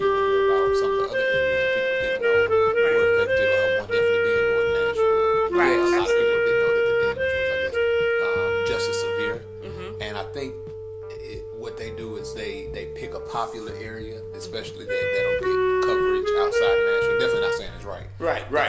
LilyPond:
\new Staff \with { instrumentName = "clarinet" } { \time 4/4 \tempo 4 = 109 g'2 c''2 | ais'8 a'8 ais'4 c''4 ais'4~ | ais'4 a'4 f'4 ais'4~ | ais'4 c''4 ais'2~ |
ais'4 a'2.~ | a'1~ | a'2. b'4 | fis'4. gis'8 ais'2 | }